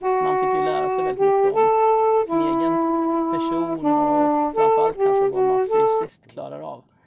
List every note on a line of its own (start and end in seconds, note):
0.01 1.15 F#4
1.15 1.52 G4
1.52 2.25 A4
2.25 3.77 E4
3.79 4.53 D4
4.53 4.91 A4
4.94 5.30 G4
5.30 5.67 F#4
5.67 6.05 A4